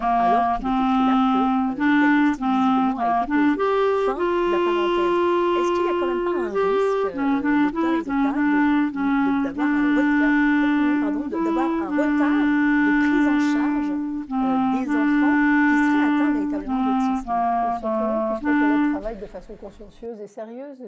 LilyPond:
\new Staff \with { instrumentName = "clarinet" } { \time 4/4 \tempo 4 = 101 ais4 c'2 d'4 | c'4 ais8 d'8 g'4 f'4~ | f'2. g'4 | cis'8 d'8 e'8 cis'8 d'4 cis'4 |
d'2. e'4 | d'1 | c'4 d'2. | c'4 ais4 a4 d'4 | }